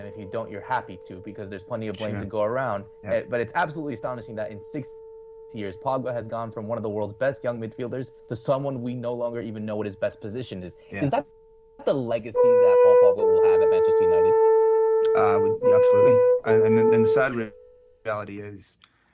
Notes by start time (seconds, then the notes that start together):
0.00 A4
12.34 B4
13.18 A4
15.61 B4
16.45 A4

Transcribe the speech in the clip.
and if you don't, you're happy too because there's plenty of blame sure. to go around. Yeah. Uh, but it's absolutely astonishing that in six years, Pogba has gone from one of the world's best young midfielders to someone we no longer even know what his best position is. Yeah. Is that the legacy that Paul Pogba will have at Manchester United? Uh, would, absolutely. And, and, and the sad reality is